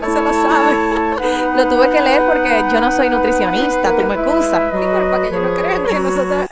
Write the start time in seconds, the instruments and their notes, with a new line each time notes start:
0.00 bassoon A3, clarinet E4, oboe C#5, flute A5
1.17 bassoon B3, clarinet D#4, oboe B4, flute F#5
3.81 bassoon A#3
4.12 bassoon G#3, clarinet E4, flute E5
4.70 bassoon F#3, clarinet F#4, flute D#5
5.29 bassoon F3, clarinet G#4, flute C#5
5.88 bassoon F#3, clarinet F#4